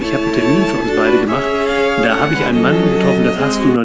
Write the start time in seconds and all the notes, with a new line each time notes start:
0.00 A3 E4 C#5 A5
0.85 D4 F#4 A4
1.03 B4
1.27 C#4 G#4 C#5 E5
1.67 F5
2.08 A3 C#4 F#5
2.32 G#3 B4
2.52 F#3 A4 D#5
3.35 G#3 C4 G#4
3.58 F#4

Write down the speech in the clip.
Ich habe einen Termin für uns beide gemacht. Da habe ich einen Mann getroffen, das hast du noch